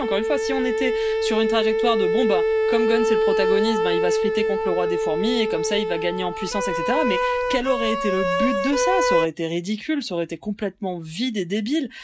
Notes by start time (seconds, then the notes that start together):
0.00 A4
6.51 B4
7.64 C#5
8.72 B4